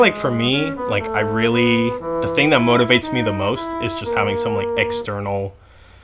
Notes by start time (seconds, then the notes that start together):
0.01 G#3
0.51 C#4
0.76 B3
0.98 A3
1.51 B3
1.99 E3
2.53 E4
3.01 D#4
3.54 E4
4.04 A#3